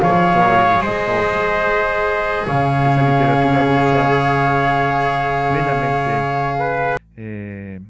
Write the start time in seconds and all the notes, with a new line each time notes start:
0.00 F3 G#4 C#5 F5
0.41 F#3
0.81 G#3 C5 D#5
2.47 C#3 C#5 F5
6.59 B4